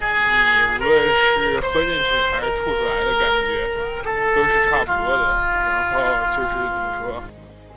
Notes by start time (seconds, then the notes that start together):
0.00 G#4
0.80 A#4
1.62 C5
2.41 A#4
4.05 A4
4.86 F4